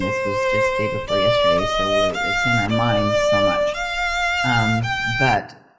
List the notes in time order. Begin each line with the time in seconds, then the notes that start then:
0.00 C5
1.07 D5
1.58 D#5
2.14 F5
2.69 D5
3.74 F5
4.83 G5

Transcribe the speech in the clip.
This was just day before yesterday, so we're it's in our minds so much. Um, but